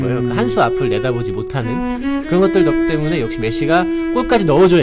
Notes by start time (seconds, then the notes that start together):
0.00 F#4
1.62 B3
2.02 C#4
2.24 D#4
2.42 E4
3.01 D#4
3.22 E4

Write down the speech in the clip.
거예요. 음. 그한수 앞을 내다보지 못하는 그런 것들 덕 때문에 역시 메시가 골까지 넣어줘야